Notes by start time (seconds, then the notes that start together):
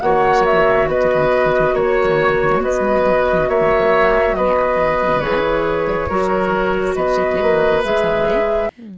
0.00 A#3 F#4 C#5 F#5
0.45 E5
0.87 B3 B4 D#5
1.73 A#3 C#5
2.61 B3 B4 D#5
3.48 A#3 C#5 E5
4.35 B3 B4 D#5
5.19 E3 G#4 C#5
6.09 F#3 F#4 A#4
6.95 B3 B4 D#5
7.42 A#3
7.83 G#3 G#4 E5